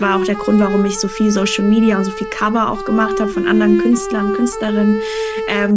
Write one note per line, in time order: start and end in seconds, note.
0.00 0.30 F#4
0.33 0.93 G#4
0.93 2.73 A4
2.74 3.33 G4
3.33 3.92 F4
3.92 4.52 G4
4.52 5.71 A4